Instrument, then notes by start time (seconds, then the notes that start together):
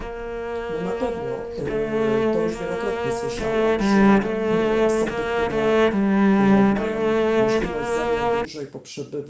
cello
0.00 A#3
1.69 A3
2.53 A#3
3.39 A3
3.79 G3
4.22 A3
5.09 A#3
5.50 A3
5.92 G3
6.77 A3
7.63 A#3